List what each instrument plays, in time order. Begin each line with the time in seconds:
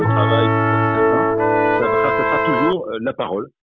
0.00 tuba A2, horn E4, trumpet A4
0.06 trombone C#4
0.93 tuba A3
1.37 trombone D4, trumpet B4
1.80 trombone E4, horn A4, trumpet C5